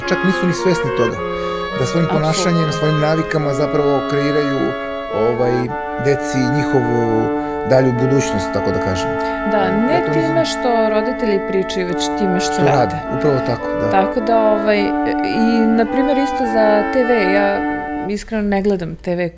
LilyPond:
<<
  \new Staff \with { instrumentName = "flute" } { \time 4/4 \tempo 4 = 106 cis''2. dis''4~ | dis''2 e''2~ | e''4. g''8 fis''2~ | fis''2 e''2~ |
e''1~ | e''4 fis''2 e''4 | d''4 e''4 fis''2 | g''2 fis''2 | }
  \new Staff \with { instrumentName = "oboe" } { \time 4/4 gis'4 ais'8 c''8 cis''2 | c''2 cis''2~ | cis''2 a'2~ | a'1~ |
a'1~ | a'1~ | a'1 | b'4 a'2. | }
  \new Staff \with { instrumentName = "clarinet" } { \time 4/4 f'4. fis'8 gis'4 ais'4 | gis'1~ | gis'4 a'8 e'8 d'2~ | d'2 cis'2~ |
cis'1~ | cis'4 d'2 cis'4 | d'4 e'4 d'2~ | d'4 e'4 d'2 | }
  \new Staff \with { instrumentName = "bassoon" } { \time 4/4 cis'8 c'8 ais4 f4 fis4 | gis2 cis'2~ | cis'4 a4 d'2 | d2 a2~ |
a1~ | a4 d2 a4 | b4 cis'4 d'4 cis'4 | b4 cis'4 d'2 | }
>>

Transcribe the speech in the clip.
čak nisu ni svesni toga. Da svojim ponašanjem, Absolutno. svojim navikama zapravo kreiraju ovaj, deci njihovu dalju budućnost, tako da kažem. Da, ne ja time nisam... što roditelji pričaju, već time što, što rade. rade. Upravo tako, da. Tako da, ovaj, i na primjer isto za TV, ja iskreno ne gledam TV